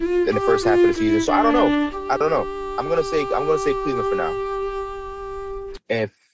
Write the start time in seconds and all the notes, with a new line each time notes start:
0.00 F4
0.31 G4
0.62 F4
0.96 E4
1.27 D4
1.92 G4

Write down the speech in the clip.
in the first half of the season? So I don't know. I don't know. I'm gonna say I'm gonna say Cleveland for now. And